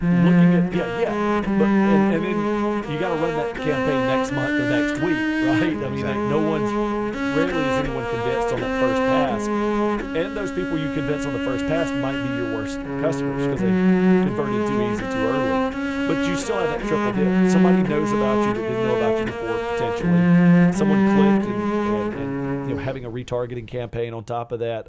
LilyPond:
\new Staff \with { instrumentName = "cello" } { \time 4/4 \tempo 4 = 84 f4 ais8 gis8 g4 gis4 | ais4 c'4 d'4 dis'4 | gis2 cis'8 c'8 ais4 | c'4 gis4 cis'2~ |
cis'2 cis4 fis4 | gis4 c'4 cis'4 ais8 gis8 | fis4 gis4 a4 ais4 | f4 g4 gis4 cis4 | }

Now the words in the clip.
looking at yeah, yeah, but and and then you got to run that campaign next month or next week, right? I mean, they, no one's rarely is anyone convinced on that first pass, and those people you convince on the first pass might be your worst customers because they converted too easy too early. But you still have that triple dip. Somebody knows about you that didn't know about you before potentially. Someone clicked and and and you know having a retargeting campaign on top of that.